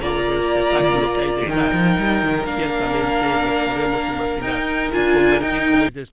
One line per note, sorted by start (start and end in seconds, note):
0.00 1.46 A#3
0.00 1.48 F4
0.00 1.49 D5
0.00 1.48 A#5
1.46 1.70 D#3
1.46 2.46 D#4
1.46 5.89 A#4
1.46 2.45 G5
1.72 1.97 F3
1.98 2.22 G3
2.22 2.46 D#3
2.45 4.41 A#3
2.45 4.43 D4
2.45 4.41 F5
4.41 4.90 D#4
4.41 4.92 D#4
4.41 4.90 G5
4.92 5.41 D4
4.92 5.41 F4
4.92 5.41 G#5
5.41 5.89 D#4
5.41 5.89 G5